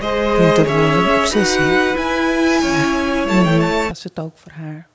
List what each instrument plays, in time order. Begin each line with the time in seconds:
0.00 cello G#3, viola G#4, violin C5 D#5
0.64 cello C#4, violin C#5 E5
1.29 cello D#4, viola F#4, violin B4 F#5
1.94 viola E4, cello E4, violin G#5
2.61 cello C#4, violin C#5
3.27 cello A3, violin A5
3.44 violin G5
3.59 violin A5